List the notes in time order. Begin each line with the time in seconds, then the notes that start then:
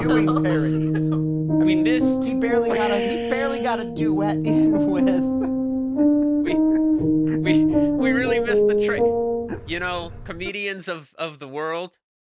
0.00 D#3
1.48 D#4
2.00 C4
2.48 A#3
3.96 D#3
4.46 D#4
4.72 D4
4.97 C4
5.95 D4
6.49 D#4
6.99 D#3
7.45 D#4
7.72 D4
7.97 C4
8.25 A#3
8.46 G#3
8.97 A#3